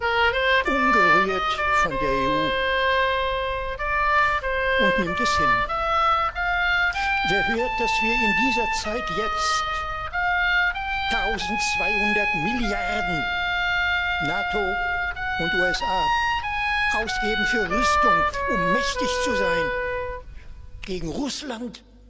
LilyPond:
\new Staff \with { instrumentName = "oboe" } { \time 4/4 \tempo 4 = 95 ais'8 c''8 d''4 dis''8 d''8 c''4~ | c''2 d''4 c''4 | d''4 e''4 f''4 g''4 | a''2 dis''2 |
f''4 g''4 gis''2 | f''1 | fis''4 ais''4 gis''4 fis''4 | d''4 cis''4 b'2 | }